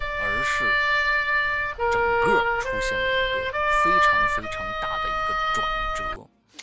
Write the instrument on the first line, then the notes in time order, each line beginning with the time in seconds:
oboe
0.00 D5
1.78 A#4
2.64 C5
3.53 D5
4.42 D#5